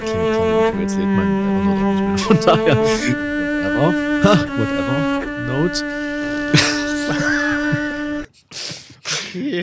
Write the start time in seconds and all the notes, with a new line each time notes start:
0.00 A3
0.73 G3
2.24 A3
2.99 D4
4.47 C#4
5.24 D4